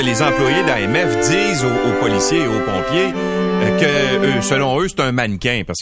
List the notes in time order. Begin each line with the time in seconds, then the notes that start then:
0.00 C4 E4 C5 G5
0.42 A#4
0.77 D4 F4 F5
0.83 A4
1.56 B3 D4 G4
2.32 C4 E5
3.11 F#3 A4 D5
3.90 G3 B3 G4